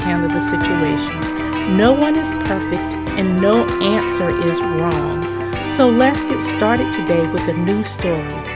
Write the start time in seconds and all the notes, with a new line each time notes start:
0.00 D4
1.13 D#4
3.35 F4
5.60 D#4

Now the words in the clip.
handled the situation. No one is perfect and no answer is wrong. So let's get started today with a new story.